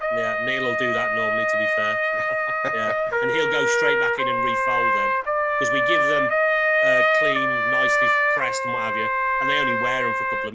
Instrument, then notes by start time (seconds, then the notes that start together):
trumpet
0.00 D#5
3.11 A#4
4.18 C5
5.25 D5
6.30 D#5
7.33 D5
8.40 C5